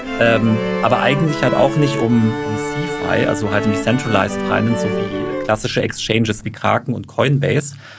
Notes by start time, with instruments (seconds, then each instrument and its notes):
0.00 cello A3, viola C4, violin C5 F5
0.22 cello G3, violin E5
0.44 cello F#3, viola A4, violin D5
0.86 cello G3, viola G4
1.26 cello G#3, viola E4, violin B4 E5
1.67 cello A3, violin A4 C#5
2.06 cello D3, viola D4, violin F#5
3.02 cello D4
3.43 cello A3, viola C#4, violin E5
3.84 cello D3, viola D4, violin F#5
4.04 viola C4
4.24 cello G3, viola B3, violin G4 D5
4.65 cello F#3, viola A3, violin A4
4.91 violin G4
5.07 cello D3, viola D4, violin F#4
5.29 violin C5